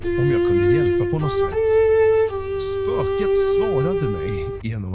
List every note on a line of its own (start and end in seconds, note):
0.03 1.18 F4
1.20 1.52 G4
1.52 2.29 A4
2.29 4.59 G4